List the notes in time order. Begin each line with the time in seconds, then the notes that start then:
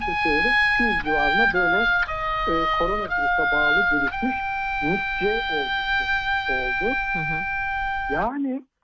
0.00 G#5
1.04 G5
1.54 F5
2.07 D#5
3.08 F5
4.11 G5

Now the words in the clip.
Türkiye'de 200 civarında böyle e, koronavirüse bağlı gelişmiş MIS-C olgusu oldu. Hı hı. Yani